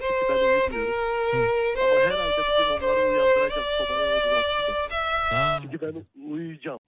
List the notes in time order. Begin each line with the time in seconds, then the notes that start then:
0.00 C5
0.71 A#4
1.75 C5
2.10 D5
2.80 C5
3.49 D5
4.90 E5